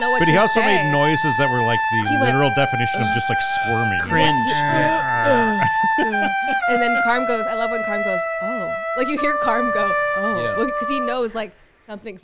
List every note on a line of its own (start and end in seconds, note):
0.00 2.03 A5
2.04 4.08 G5
4.08 6.11 A5
6.11 6.61 G5
6.61 7.12 F5
7.13 9.16 E5
9.16 11.20 D5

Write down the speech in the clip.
know what to say. but to he also say. made noises that were like the He went, literal definition of just like squirming. cringe. And then Carm goes, I love when Carm goes, oh. Like you hear Carm go, oh. Yeah. Because he knows like something's